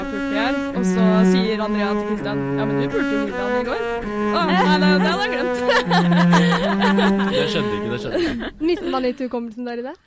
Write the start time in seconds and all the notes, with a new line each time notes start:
0.00 C#4
0.75 F#3
1.44 G#3
2.19 C#3
2.90 C#4
3.30 B3
3.65 A#3
4.03 G#3
4.40 F#3
5.12 B3
5.85 F3
6.60 G3
7.32 G#3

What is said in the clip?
har pult Pierre, og så sier Andrea til Christian ja, men du pulte jo Vivian i går. Å, nei, det, det hadde han glemt. Det skjedde ikke, det skjedde ikke. Mistet man litt hukommelsen der i det?